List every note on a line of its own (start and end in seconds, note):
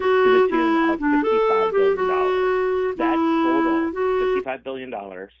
0.00 0.48 F#4
0.48 0.97 E4
0.98 1.23 D4
1.23 1.71 A4
1.71 1.95 G4
1.95 2.94 F#4
2.97 3.92 E4
3.92 4.41 F#4